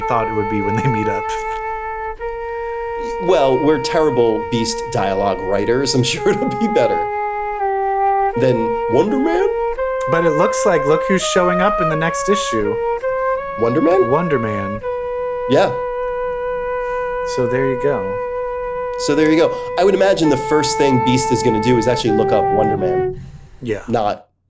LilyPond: \new Staff \with { instrumentName = "flute" } { \time 4/4 \tempo 4 = 83 a'2. ais'4~ | ais'1~ | ais'8 gis'2 g'4 ais'8~ | ais'8 gis'8 ais'8 c''2 dis''8~ |
dis''8 cis''4 ais'8 c''8 cis''4.~ | cis''8 b'2.~ b'8~ | b'1 | a'2~ a'8 g'4 fis'8 | }